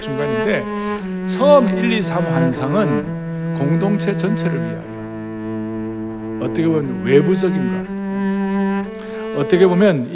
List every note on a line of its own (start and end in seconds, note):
0.00 0.49 A3
0.49 0.99 G#3
0.99 2.01 F#3
2.01 2.52 E3
2.55 3.03 D3
3.03 4.81 E3
4.82 6.83 A2
6.83 7.84 F#3
7.85 8.84 G3
8.84 9.86 A3